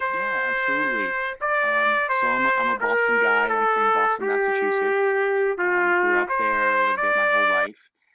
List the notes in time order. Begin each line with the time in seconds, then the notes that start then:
0.00 C5
1.40 D5
2.08 C5
2.80 A#4
3.49 A4
4.21 G4
5.58 F4
6.28 C5
6.96 D5